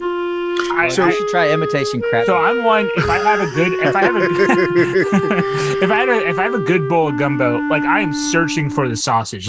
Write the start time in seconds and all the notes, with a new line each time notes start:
0.00 F4
1.03 G#4
1.98 A#4
2.99 G#4
3.50 F#4
3.98 F4
4.99 G4
7.01 D4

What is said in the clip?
I, So So- you I- should try imitation crab. so meat. I'm one. If I have a good, if I have a, if I had a, if I have a good bowl of gumbo, like I am searching for the sausage.